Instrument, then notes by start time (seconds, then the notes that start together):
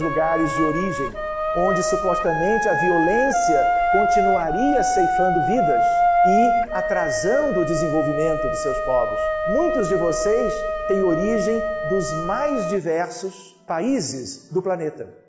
flute
0.00 C#5
1.13 D#5
2.25 G#5
3.32 F5
4.44 F#5
5.55 F5
6.67 D#5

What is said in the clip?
lugares de origem onde supostamente a violência continuaria ceifando vidas e atrasando o desenvolvimento de seus povos. Muitos de vocês têm origem dos mais diversos países do planeta.